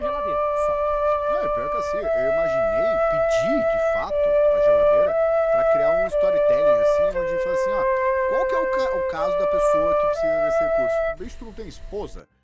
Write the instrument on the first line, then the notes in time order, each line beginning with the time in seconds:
flute
0.00 D5
2.02 E5
4.08 D5
5.07 E5
6.10 D5
7.14 C5
9.17 D5
10.14 E5